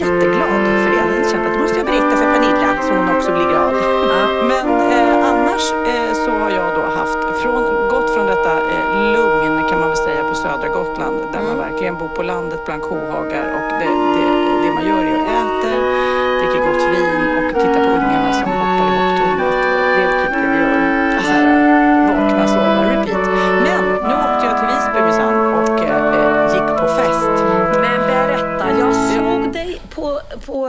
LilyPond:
<<
  \new Staff \with { instrumentName = "flute" } { \time 4/4 \tempo 4 = 65 c''2 d''4 c''8 d''8 | dis''4 f''4 g''2~ | g''1~ | g''2~ g''8 gis''8 ais''4~ |
ais''4 gis''2 fis''4 | a''4 g''2 fis''4 | e''4 d''2 cis''4 | d''4 b'8 a'8 b'4 a'4 | }
  \new Staff \with { instrumentName = "oboe" } { \time 4/4 a'2 g'2 | c''4 ais'2.~ | ais'1~ | ais'1~ |
ais'4 dis''4 gis'4 ais'8 b'8 | cis''4 d''4 a'2 | b'4 a'4 e'2 | fis'4 e'2. | }
  \new Staff \with { instrumentName = "clarinet" } { \time 4/4 f'2 d'4 dis'8 f'8 | g'4 f'4 dis'2~ | dis'1~ | dis'2. f'4 |
dis'8 fis'4. f'8 dis'8 cis'4 | fis'2 e'4 d'4~ | d'8 e'8 fis'4 b4 a4~ | a4. gis16 fis16 gis4 cis'4 | }
  \new Staff \with { instrumentName = "bassoon" } { \time 4/4 f8 g8 a4 b4 c'4~ | c'4 d'4 dis'2 | dis1~ | dis2 dis'4 d'4 |
dis'4 b2 ais8 gis8 | fis4 b4 cis'4 d'4 | g4 fis4 gis4 a4 | d4 e2 a,4 | }
>>